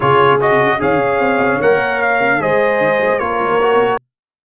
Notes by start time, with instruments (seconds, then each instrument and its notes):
0.00 tuba C#3, trombone F4, horn G#4, trumpet C#5
0.40 trombone F#4, trumpet D#5
0.79 tuba C#4, trombone G#4, horn C#5, trumpet F5
1.19 tuba C4
1.61 tuba A#3, trombone A#4, trumpet F#5
2.01 trumpet F5
2.39 tuba G#3, trombone G#4, horn C5, trumpet D#5
3.19 tuba A#3, trombone F4, horn A#4, trumpet C#5
3.61 trombone F#4